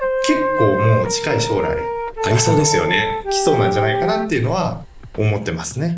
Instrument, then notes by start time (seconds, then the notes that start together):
flute
0.00 C5
1.04 A#4
2.16 A4
3.23 G4